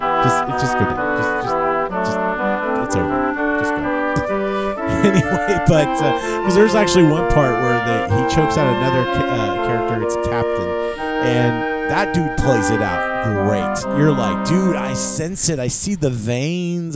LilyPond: <<
  \new Staff \with { instrumentName = "flute" } { \time 4/4 \tempo 4 = 126 g'4 fis'4 b'4 g'4 | a'4 b'4 g'4 a'4 | d''2 e''4 f''4 | g''4 a''2 f''4~ |
f''4 g''4 a''4 f''4~ | f''4 d''2 g''4~ | g''2. dis''4 | d''4 c''2. | }
  \new Staff \with { instrumentName = "oboe" } { \time 4/4 e'4 dis'4 fis'4 e'4 | d'2~ d'8 e'8 fis'4 | g'4 b'4 a'2 | c''4. ais'8 c''4 d''4~ |
d''4 c''2.~ | c''4 ais'2.~ | ais'2 g'2~ | g'8 f'8 dis'2. | }
  \new Staff \with { instrumentName = "clarinet" } { \time 4/4 b1 | a4 b8 c'8 d'2~ | d'4 g'4 e'4 d'4 | e'4 f'2. |
ais'4 e'4 f'2~ | f'2. dis'4~ | dis'2 d'4 c'4 | b4 g2. | }
  \new Staff \with { instrumentName = "bassoon" } { \time 4/4 e4 b,4 d4 e4 | fis4 g8 a8 b8 c'8 d'4 | b4 g4 cis'4 d'4 | c'8 ais8 a8 g8 f4 ais8 a8 |
ais8 c'8 ais8 a8 g8 f8 cis'4 | a4 ais2 dis4~ | dis2 b4 c'4 | g4 c2. | }
>>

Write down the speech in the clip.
Just it, just go down. Just just just it's over. Just go. anyway, but because uh, there's actually one part where they he chokes out another uh, character. It's Captain, and that dude plays it out great. You're like, dude, I sense it. I see the veins.